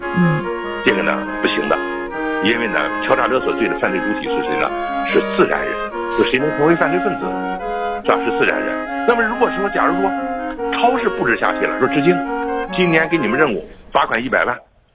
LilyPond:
<<
  \new Staff \with { instrumentName = "flute" } { \time 4/4 \tempo 4 = 142 cis''2. c''4 | ais'2 c''2 | gis'4 gis''4 fis''4 f''4 | dis''2 cis''4 dis''4 |
f''4 fis''4 f''4 fis''4 | dis''4 f''4 dis''4 f''4~ | f''4 fis''4 cis''4 dis''4 | f''4 fis''4 gis''4. f''8 | }
  \new Staff \with { instrumentName = "oboe" } { \time 4/4 gis'4 ais'2 gis'4~ | gis'4 g'4 gis'2 | f'4 gis'4 ais'8 c''8 cis''4~ | cis''4 c''4 ais'4 gis'4~ |
gis'4 ais'4 b'4 ais'4 | gis'1~ | gis'4 ais'2 gis'4~ | gis'4 ais'8 c''8 cis''4 c''4 | }
  \new Staff \with { instrumentName = "clarinet" } { \time 4/4 f'2 dis'2 | f'4 dis'2. | f'4 dis'4 cis'8 dis'8 f'8 cis'8 | ais'4 gis'4 f'4 dis'4 |
cis'2 gis'4 cis'4 | dis'4 cis'4 c'4 cis'4~ | cis'8 dis'8 cis'4 fis'4 dis'4 | cis'2 ais4 f'4 | }
  \new Staff \with { instrumentName = "bassoon" } { \time 4/4 cis'8 c'8 ais8 gis8 g4 gis4 | cis4 dis4 gis2 | cis'4 c'4 ais4 gis4 | g4 gis4 ais4 c'4 |
cis'4 fis4 gis4 ais4 | c'4 cis'4 gis4 cis'4 | c'4 ais2 c'4 | cis'4 ais4 fis4 gis4 | }
>>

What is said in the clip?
嗯。这个呢不行的。因为呢，敲诈勒索罪的犯罪主体是谁呢？是自然人，就谁能成为犯罪分子，是吧？是自然人。那么如果说，假如说，超市布置下去了，说知青，今年给你们任务，罚款一百万，